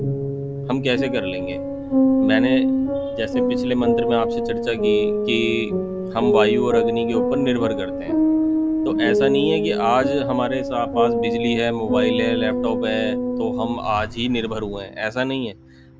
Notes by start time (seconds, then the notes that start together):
0.00 C#3
0.95 C#4
1.90 C4
2.85 C#4
3.32 B3
3.82 A#3
4.77 G#3
5.69 F#3
6.19 G#3
6.69 A#3
7.13 B3
7.59 C#4
8.08 D#4
9.02 G#3
10.00 C#4
10.93 A#3
11.87 B3